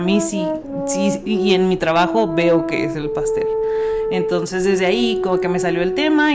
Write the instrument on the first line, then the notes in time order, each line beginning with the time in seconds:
horn
0.00 E4
0.30 D#4
0.62 C#4
1.22 F#4
1.79 E4
3.00 A4
4.50 F#4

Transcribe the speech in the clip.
mí sí, sí, y en mi trabajo veo que es el pastel. Entonces desde ahí como que me salió el tema